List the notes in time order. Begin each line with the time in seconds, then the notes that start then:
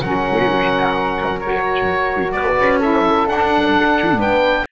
0.00 F#3 C#4 A#4 F#5
1.40 F#4 C#5
2.31 B3 B4 D5
2.57 C#4
2.79 E4 A4 E5
3.28 D4 F#5
4.18 B3 B4 G5